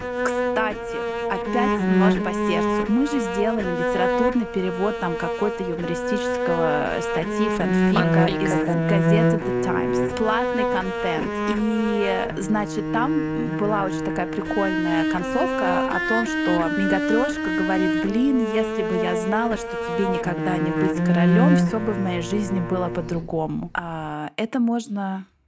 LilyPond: \new Staff \with { instrumentName = "cello" } { \time 4/4 \tempo 4 = 83 b4 ais4 gis8 fis8 gis4 | ais4 b4 ais2 | b4. ais8 gis8 fis8 e8 dis8 | e4 b,4 b4 ais8 gis8 |
ais4 dis2. | dis'4 c'4 f'8 dis'8 d'4 | dis'4 a2 ais4 | dis4 f4 ais,2 | }